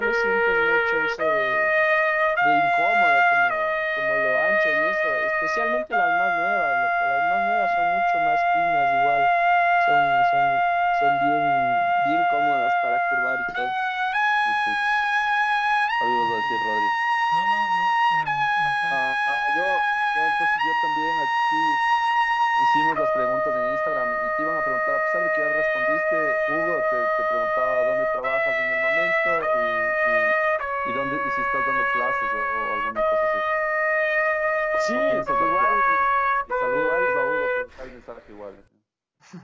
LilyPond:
\new Staff \with { instrumentName = "trumpet" } { \time 4/4 \tempo 4 = 51 ais'4 dis''4 f''4 dis''4~ | dis''4 f''2.~ | f''2.~ f''8 fis''8 | gis''4. ais''2 gis''8~ |
gis''4. ais''2 dis''8~ | dis''1 | e''4 dis''4 cis''2 | dis''2 cis''4 b'4 | }